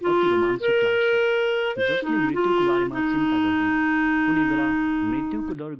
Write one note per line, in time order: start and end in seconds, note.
0.00 0.58 F4
0.59 1.76 A#4
1.76 2.02 C5
2.02 2.31 D#4
2.32 2.90 F4
2.90 5.53 D#4